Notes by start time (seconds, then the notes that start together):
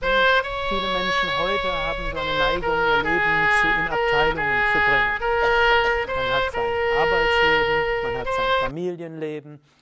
0.02 C5
0.43 C#5
2.15 C5
2.62 A#4
3.03 G#4
3.91 A#4
4.36 G#4
5.20 A#4
6.07 C5
6.53 A#4
8.25 C5